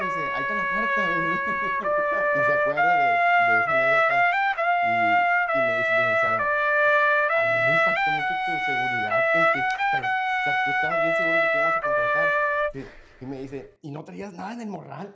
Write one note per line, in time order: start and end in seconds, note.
0.00 1.82 C#5
1.83 2.74 D5
2.76 3.67 F5
3.67 4.10 E5
4.10 4.32 F5
4.32 4.55 G5
4.56 5.47 F5
5.48 6.38 E5
6.38 7.29 D5
7.29 7.95 E5
7.95 8.18 G5
8.18 9.09 F#5
9.10 9.53 E5
9.53 9.76 F#5
9.78 10.00 G5
10.02 10.90 F#5
10.90 11.81 E5
11.82 12.73 D5